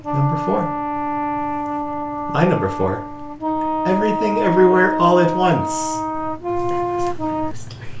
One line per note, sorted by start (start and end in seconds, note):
0.00 3.37 D4
3.37 6.37 D#4
6.39 7.14 F4
7.16 7.51 D#4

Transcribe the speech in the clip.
Number four. My number four. Everything, everywhere, all at once. That was on my list.